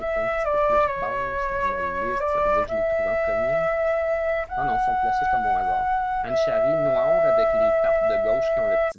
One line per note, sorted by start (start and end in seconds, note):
0.00 0.44 E5
0.44 0.87 D5
0.87 2.20 C#5
2.20 2.65 D5
2.68 4.47 E5
4.48 6.26 F#5
6.26 8.92 E5